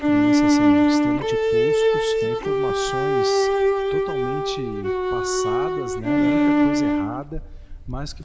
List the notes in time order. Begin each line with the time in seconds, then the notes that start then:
0.00 D4
1.21 A4
2.43 G4
4.82 F#4
6.01 D4